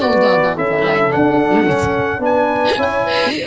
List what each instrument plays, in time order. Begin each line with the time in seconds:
0.00 tuba B3, trombone F#4, horn B4, trumpet D5
0.55 tuba C#4, trombone E4, horn A4, trumpet E5
1.10 trombone D4, tuba D4, trumpet F#5
1.65 trombone C#4, tuba C#4
2.18 tuba B3, trombone D4, horn B4, trumpet G#5
2.76 tuba C#4, trombone E4, horn C#5
3.04 horn B4